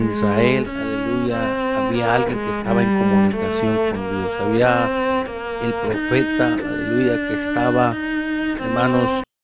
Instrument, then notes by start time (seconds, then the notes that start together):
cello
0.00 G#3
0.65 C#4
1.30 C4
1.94 A#3
2.32 G#3
2.65 G3
3.31 A3
3.94 A#3
4.63 C4
5.25 A#3
5.93 D#4
6.61 D4
7.91 D#4
8.58 C4